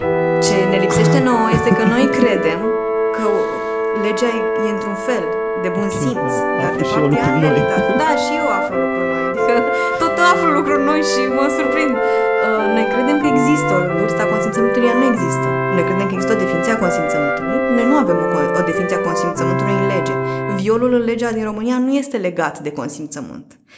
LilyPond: <<
  \new Staff \with { instrumentName = "trumpet" } { \time 4/4 \tempo 4 = 93 e''2 d''2 | cis''1~ | cis''4. d''4 e''8 f''8 g''8~ | g''8 f''4 e''4 f''4 e''8~ |
e''8 d''4 e''4 f''4 g''8~ | g''8 f''4 e''4 d''4 c''8~ | c''4 e''4 f''4 e''4 | d''2 c''2 | }
  \new Staff \with { instrumentName = "horn" } { \time 4/4 g'4 gis'4 a'4 b'4 | a'1~ | a'4. g'2 c''8~ | c''8 d''4 c''2~ c''8~ |
c''8 b'4 c''2 b'8~ | b'8 a'8 b'8 c''4 b'4 g'8~ | g'4 c''4 d''4 c''4~ | c''4 b'4 g'2 | }
  \new Staff \with { instrumentName = "trombone" } { \time 4/4 b2 fis'4 e'4~ | e'1~ | e'4. d'4 c'8 d'8 e'8~ | e'8 d'4 g'4 f'4 g'8~ |
g'2~ g'8 a'4 d'8 | e'8 f'4 g'4. f'8 e'8~ | e'4 g'2. | a'4 g'8 f'8 e'2 | }
  \new Staff \with { instrumentName = "tuba" } { \time 4/4 e2 fis4 gis4 | a1~ | a4. b4 c'4 a8~ | a8 b4 c'4 a4 g8 |
f8 g4 c'8 b8 a4 g8~ | g8 d4 e8 f8 g4 c8~ | c4 c'4 b4 c'4 | f4 g4 c2 | }
>>